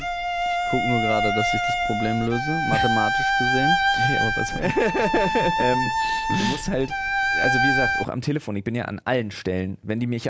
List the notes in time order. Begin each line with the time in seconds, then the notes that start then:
0.00 F5
2.30 G5
4.62 A5
6.89 G5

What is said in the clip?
ich gucke nur gerade, dass ich das Problem löse, mathematisch gesehen. Nee, aber pass auf. ähm, du musst halt, also wie gesagt, auch am Telefon, ich bin ja an allen Stellen, wenn die mich